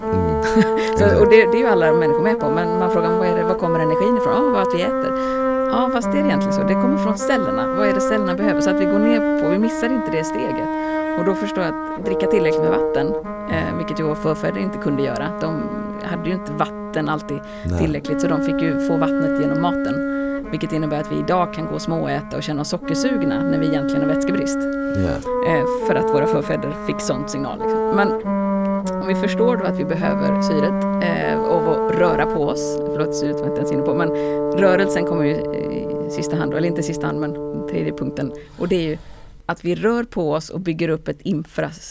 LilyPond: \new Staff \with { instrumentName = "bassoon" } { \time 4/4 \tempo 4 = 50 a4 ais4 a4 b4 | c'4 g4 c'4 d'4 | dis'2 dis4 gis4~ | gis2. cis'4~ |
cis'4 gis2 cis'4~ | cis'4 b8 a8 gis4 a8 g8 | fis4 g4 a4 d4~ | d1 | }